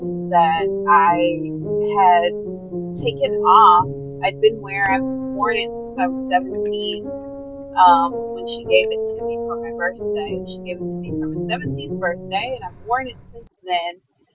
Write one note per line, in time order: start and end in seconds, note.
0.00 0.54 F3
0.57 1.07 G3
1.07 1.61 D#3
1.64 2.44 G#3
2.44 2.71 F#3
2.71 2.98 F3
2.98 3.24 C#3
3.24 3.78 G#3
3.79 4.87 C#3
4.88 5.42 C4
5.42 5.95 A#3
5.95 6.49 C4
6.50 7.03 G#3
7.03 7.84 C#4
7.85 8.10 C4
8.10 8.64 A#3
8.65 9.18 A3
9.18 9.98 A#3
9.98 10.25 G#3
10.28 10.79 F#3
10.79 11.06 F3
11.07 11.34 D#3
11.34 11.61 F3
11.64 11.88 C#3
11.88 12.43 F#3